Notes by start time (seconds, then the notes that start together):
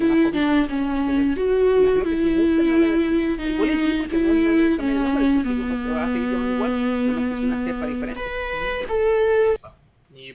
0.00 E4
0.33 D4
0.69 C#4
1.36 F#4
2.04 E4
3.38 D#4
4.11 E4
4.79 C#4
5.44 B3
8.16 B4
8.88 A4